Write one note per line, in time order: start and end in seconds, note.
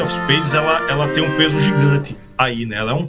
0.00 0.48 F3
0.00 0.98 F4
0.00 0.50 A4
0.00 0.49 D#5
0.48 0.98 A#3
0.48 1.00 A#4
0.48 0.99 D5
0.98 1.50 C4
0.98 1.49 D#4
0.98 2.02 G4
0.98 1.51 C5
1.51 2.02 G3
1.51 2.03 D4
1.51 2.02 A#4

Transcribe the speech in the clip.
of Spades, ela, ela tem um peso gigante aí, né? Ela é um